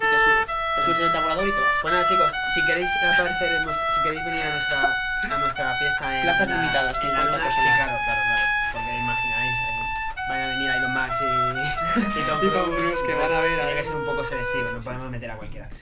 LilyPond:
\new Staff \with { instrumentName = "oboe" } { \time 4/4 \tempo 4 = 130 a'4 e''2 d''4 | e''4 fis''4 g''4 fis''4 | e''4 fis''2~ fis''8 e''8 | fis''4 g''4 fis''4 e''4 |
a''4 gis''2 a''4~ | a''2 fis''2 | e''4 fis''8 e''8 dis''4. cis''8 | b'2 ais'4 b'4 | }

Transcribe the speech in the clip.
Y te subes. Te subes en el tabulador y te vas. Pues nada, chicos, si queréis aparecer en nuestro, si queréis venir a nuestra a nuestra fiesta en Plazas en la, limitadas, en la 50 luna, personas. sí, claro, claro, claro, porque imagináis eh, van a venir Elon Musk y, y Tom Y Cruise, Tom Cruise, que van a ver tiene que ser un poco selectivo, no podemos meter a cualquiera.